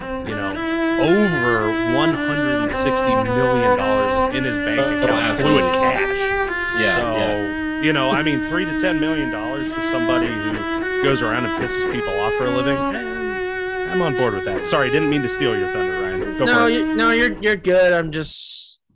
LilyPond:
\new Staff \with { instrumentName = "cello" } { \time 4/4 \tempo 4 = 111 c'8 d'8 e'4 f'4 e'4 | d'4 c'4 b4 c'4 | d'2 c'4 g'4 | f'4 dis'2.~ |
dis'2 e'4 dis'8 e'8 | fis'8 dis'8 e'8 fis'8 gis'4 cis'4 | fis'2. gis'4 | fis'2 dis'2 | }